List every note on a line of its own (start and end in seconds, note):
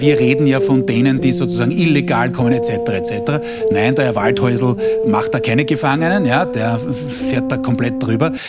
0.00 0.54 A3
0.54 1.14 G3
1.18 2.38 F3
2.38 3.57 A#3
3.57 4.17 A3
4.19 4.76 G3
4.76 5.96 A3
5.98 7.18 B3
7.19 8.37 C4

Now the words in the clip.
Wir reden ja von denen, die sozusagen illegal kommen, etc., etc. Nein, der Herr Waldhäusl macht da keine Gefangenen, ja, der fährt da komplett drüber.